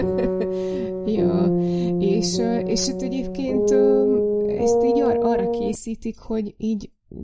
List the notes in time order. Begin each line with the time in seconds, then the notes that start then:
0.00 F#3
1.16 F3
2.31 F#3
3.48 G#3
4.57 A#3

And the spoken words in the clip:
ja, és, és itt egyébként ezt így ar- arra készítik, hogy így